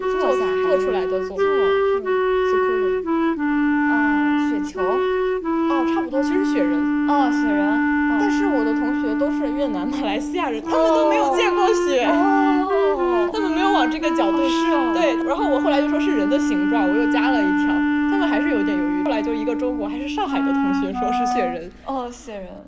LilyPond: \new Staff \with { instrumentName = "clarinet" } { \time 4/4 \tempo 4 = 89 fis'2 g'4 fis'4~ | fis'8 e'8 d'2 fis'4 | e'4 d'2.~ | d'2.~ d'8. e'16~ |
e'8. f'4 d'4 g'8 f'8 dis'16~ | dis'8. e'2 d'4~ d'16~ | d'1~ | d'2 cis'4 b4 | }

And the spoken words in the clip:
做下还是做出来的做。做？嗯，斯科勒。啊，雪球。哦，差不多，其实雪人。哦，雪人。哦、但是我的同学都是越南、马来西亚人，他们都没有见过雪。哦。他们没有往这个角度。是哦。对，然后我后来就说是人的形状，我又加了一条，他们还是有点犹豫。后来就一个中国还是上海的同学说是雪人。哦，雪人。